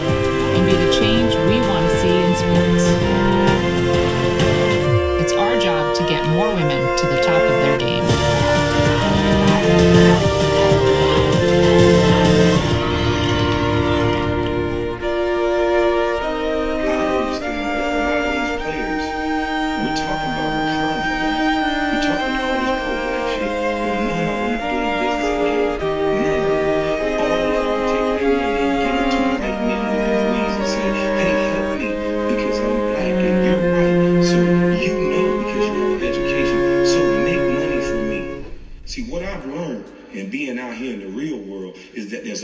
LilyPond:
<<
  \new Staff \with { instrumentName = "violin" } { \time 4/4 \tempo 4 = 50 c''1 | d''4 dis''8 f''4 d''4 dis''8~ | dis''8 d''8 c''4. ais'4.~ | ais'8 d''4 dis''4 f''4 g''8~ |
g''2.~ g''8 f''8~ | f''4. dis''2 f''8~ | f''8 dis''4 cis''4 c''4.~ | c''2 cis''2 | }
  \new Staff \with { instrumentName = "violin" } { \time 4/4 g'4 a'4. ais'8 c''4~ | c''8 ais'4 c''4 ais'4. | a'8 ais'4 a'4 f'4.~ | f'8 ais'4. g'8 ais'4.~ |
ais'2~ ais'8 c''4.~ | c''8 ais'8 gis'8 g'4 gis'4.~ | gis'8 ais'2 gis'4.~ | gis'1 | }
  \new Staff \with { instrumentName = "viola" } { \time 4/4 e'2 f'2~ | f'2.~ f'8 dis'8 | f'8 g'4 f'8 dis'8 d'4.~ | d'8 f'4 dis'4 d'4 dis'8~ |
dis'1~ | dis'8 d'4 dis'2 cis'8 | c'8 ais4 dis'2~ dis'8 | f'4 fis'8 gis'16 fis'16 f'2 | }
  \new Staff \with { instrumentName = "cello" } { \time 4/4 c'4 a4 f8 g8 a4 | ais2 a8 ais8 d'8 g8 | f8 dis4 f4 ais,4.~ | ais,8 ais4 c'4 ais4 dis'8~ |
dis'8 dis4 dis'8 d'8 c'8 ais8 gis8~ | gis8 ais4 dis4 c'4 cis'8~ | cis'8 g2 gis4 fis8 | f4 gis4 cis2 | }
>>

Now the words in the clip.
and be the change we want to see in sports. It's our job to get more women to the top of their game. I understand that there's a lot of these players, we're talking about Wakanda, right? We're talking all this pro-black shit, but none of them are doing business together. None of them. All of them take their money and give it to white men with degrees and say, hey, help me because I'm black and you're white. So you know because you have an education. So make money for me. See, what I've learned in being out here in the real world is that there's